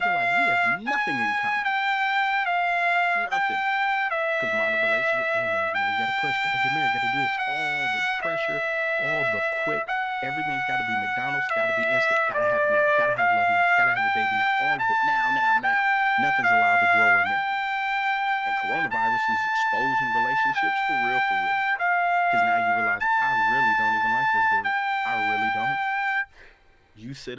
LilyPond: \new Staff \with { instrumentName = "trumpet" } { \time 4/4 \tempo 4 = 73 f''4 gis''4 g''4 f''4 | g''4 e''2 g''4~ | g''4 fis''4 e''2 | fis''2 e''4 d''4 |
f''4 g''4 a''4 g''4 | f''4 g''2 a''4~ | a''4 g''4. f''4. | a''2 g''2 | }